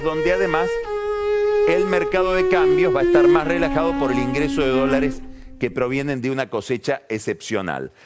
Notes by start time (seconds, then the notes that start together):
0.00 A#4
0.84 G#4
2.13 F#4
2.98 F4
3.42 C#4
4.70 C4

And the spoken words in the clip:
donde además el mercado de cambios va a estar más relajado por el ingreso de dólares que provienen de una cosecha excepcional.